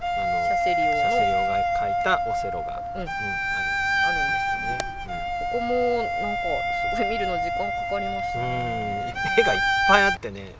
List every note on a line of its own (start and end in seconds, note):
0.00 3.05 F5
3.05 5.07 G5
5.07 9.14 F5
9.14 10.16 G5